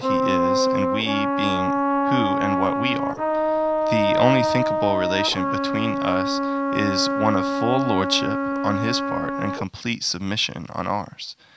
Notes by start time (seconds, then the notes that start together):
0.00 C4
1.03 C#4
3.17 D#4
5.32 C#4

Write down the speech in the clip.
he is, and we being who and what we are. The only thinkable relation between us is one of full lordship on his part and complete submission on ours.